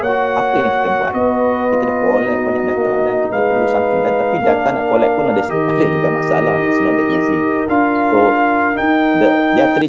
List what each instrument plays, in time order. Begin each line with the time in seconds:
0.00 tuba A#3, horn C#5, trumpet F#5
0.07 trombone F#4
1.13 tuba B3, horn B4, trumpet D#5
1.69 trombone F4
2.21 trombone D#4, horn F#4
2.75 tuba A#3
3.30 tuba G#3, horn B4, trumpet F5
4.40 tuba A#3, trombone D4, horn A#4
5.48 tuba D#3, trombone G4, trumpet D#5
6.58 tuba D#4
7.68 tuba D4, trombone F4, trumpet F5
8.73 trombone D#4, tuba D#4, trumpet G5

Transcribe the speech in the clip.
apa yang kita buat? Kita dah collect banyak data dan kita perlu something. Dan tapi data nak collect pun ada ada juga masalah. It's not that easy. Yeah. so the there are three